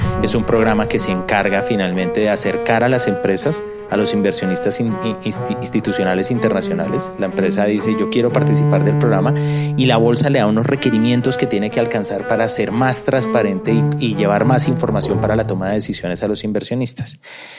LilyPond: \new Staff \with { instrumentName = "double bass" } { \time 4/4 \tempo 4 = 123 fis4 ais4 fis4 b4 | ais8 gis8 ais4 b4 gis4 | ais4 b4 fis4 b,4 | b4 a8 g8 fis4 g4 |
a4 d2.~ | d2 d'4 b4 | ais4 b4 gis4 a4 | d4 e8 d8 e8 d,8 a,4 | }